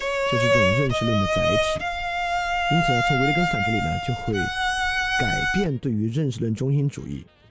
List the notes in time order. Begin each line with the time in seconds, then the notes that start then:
0.00 C#5
0.90 D#5
1.79 F5
4.32 F#5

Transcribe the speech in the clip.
就是这种认识论的载体。因此呢，从维特根斯坦这里呢，就会改变对于认识论中心主义，